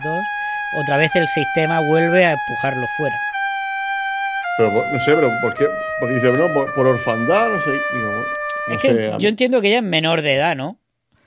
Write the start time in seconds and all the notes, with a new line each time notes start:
0.00 G#5
1.10 G5
2.23 G#5
3.33 G5
4.43 F5
5.56 D#5
6.66 D5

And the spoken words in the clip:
dos, otra vez el sistema vuelve a empujarlo fuera. Pero no sé, pero ¿por qué? Porque dice, bueno, por, por orfandad, no sé. Digo, bueno, no es que sé, a mí- yo entiendo que ella es menor de edad, ¿no?